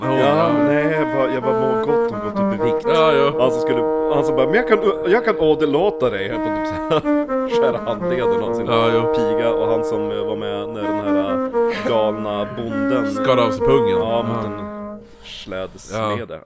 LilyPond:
\new Staff \with { instrumentName = "bassoon" } { \time 4/4 \tempo 4 = 128 dis'4 d'4 dis'4 a4 | ais8 gis8 g8 dis8 ais4 dis4~ | dis1~ | dis4. dis'4. d'8 c'8 |
ais8 gis8 f8 ais8 ais,8 dis4.~ | dis2. dis'8 d'8 | c'8 ais8 gis2 cis'4 | c'4 ais4 gis2 | }